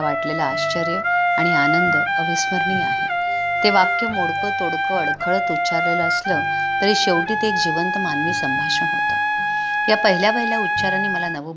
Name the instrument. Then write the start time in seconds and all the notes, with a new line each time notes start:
trumpet
0.00 E5
1.03 F5
2.05 G5
3.08 F5
4.12 G5
5.19 F5
6.23 G5
7.25 G#5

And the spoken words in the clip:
वाटलेलं आश्चर्य आणि आनंद अविस्मरणीय आहे. ते वाक्य मोडकं तोडकं अडखळत उच्चारलेलं असलं तरी शेवटी ते एक जिवंत मानवी संभाषण होतं. या पहिल्या पहिल्या उच्चारांनी मला नवं